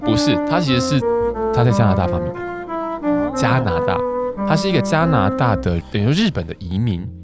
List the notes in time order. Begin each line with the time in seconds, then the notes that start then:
0.00 D4
0.66 C4
0.99 A#3
1.33 A3
1.67 G3
2.00 F3
2.33 F4
2.67 E4
3.01 D4
3.31 C4
3.65 B3
4.36 G3
4.98 C4